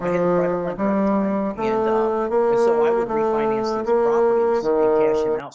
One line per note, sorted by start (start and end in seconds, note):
0.00 0.76 F3
0.77 1.53 G3
1.56 2.29 A3
2.29 3.06 A#3
3.07 3.84 A3
3.85 4.62 A#3
4.62 5.38 D#3